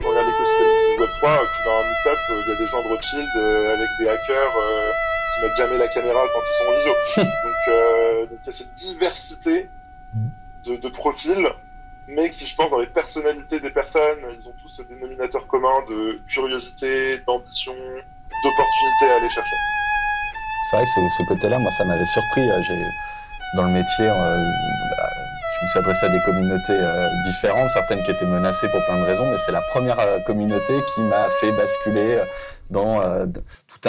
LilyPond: \new Staff \with { instrumentName = "violin" } { \time 4/4 \tempo 4 = 59 a'4 e''2 fis''4 | e''2 d''4 e''4 | fis''1~ | fis''1~ |
fis''2 a''4 gis''4 | a''4 gis''2 fis''4~ | fis''4 e''4 fis''4 e''8 dis''8~ | dis''2 cis''2 | }